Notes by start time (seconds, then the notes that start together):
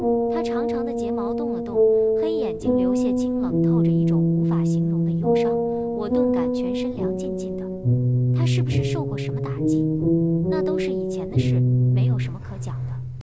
0.00 A#3
1.72 A3
2.64 B3
3.49 E3
5.23 A#3
6.09 B3
6.97 F#3
7.83 B2
8.71 C#3
9.56 D#3
10.01 E3
10.43 F#3
11.34 B2